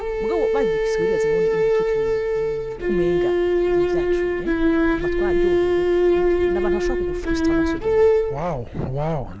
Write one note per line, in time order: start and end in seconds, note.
0.00 2.78 A4
2.80 4.45 F4
4.45 5.00 E4
5.00 7.22 F4
7.25 7.80 E4
7.81 8.36 A4